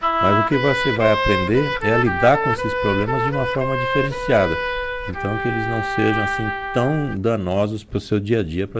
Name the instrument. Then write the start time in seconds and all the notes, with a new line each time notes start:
oboe
0.01 E4
0.51 B4
0.99 C5
1.53 B4
1.80 A4
2.05 G4
2.32 A4
2.57 B4
3.06 A4
3.31 B4
3.59 C5
4.10 B4
5.13 G4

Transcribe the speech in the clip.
mas o que você vai aprender é a lidar com esses problemas de uma forma diferenciada. Então, que eles não sejam assim tão danosos para o seu dia a dia, para